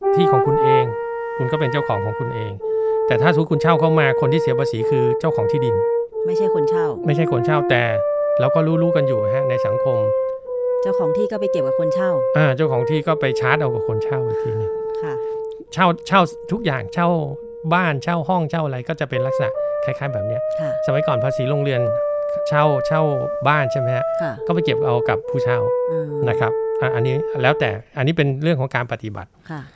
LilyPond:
\new Staff \with { instrumentName = "horn" } { \time 4/4 \tempo 4 = 69 g'8 a'8 ais'2 a'4 | ais'4. a'8 ais'4 a'4 | f'4 d''4 c''2 | b'4 c''4. ais'8 a'4~ |
a'2 ais'2~ | ais'2 c''8 d''8 dis''4~ | dis''4 d''2 e''4 | a'4 b'4 a'2 | }